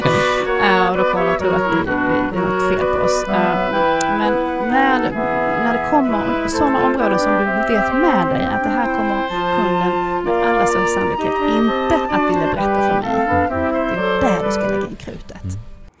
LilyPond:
<<
  \new Staff \with { instrumentName = "flute" } { \time 4/4 \tempo 4 = 129 d''4 fis''4 d''8 e''8 cis''4 | b'4 cis''4 d''4 e''4 | g''4 fis''2 e''4~ | e''2 c''4 d''4 |
e''4 c''4 g''2 | a''2 f''4 ais''4~ | ais''4 a''2 g''4 | f''4 e''4 d''2 | }
  \new Staff \with { instrumentName = "oboe" } { \time 4/4 b'4 cis''4 b'8 cis''8 ais'4 | fis'4 ais'4 b'2~ | b'2~ b'8 a'8 gis'4~ | gis'4 b'4 a'4 g'4~ |
g'2. c''4~ | c''2 d''2 | dis''2 d''8 c''8 b'4 | a'4 g'8 c''4. b'4 | }
  \new Staff \with { instrumentName = "clarinet" } { \time 4/4 fis'2~ fis'8 g'8 fis'8 e'8 | d'4 fis'2 b4 | e'2 dis'4 b4~ | b4 e'4. f'8 e'8 d'8 |
c'2~ c'8 d'8 e'4 | f'1 | g'2 fis'4 g'4 | c'8 d'8 e'4 a'4. g'8 | }
  \new Staff \with { instrumentName = "bassoon" } { \time 4/4 b4 ais4 b4 fis4 | b,4 fis4 b4 g8 fis8 | e4 b4 b,4 e4~ | e4 gis4 a4 b4 |
c'1 | f2 ais2 | dis'8 d'8 c'4 d'4 g4 | a8 b8 c'4 fis4 g4 | }
>>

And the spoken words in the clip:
Eh, och då kommer de tro att vi, vi, det är något fel på oss. Eh, mm, men när när det kommer sådana områden som du vet med dig, att det här kommer kunden med allra största sannolikhet inte att vilja berätta för mig. Mm. Det är där du ska lägga in krutet. Mm.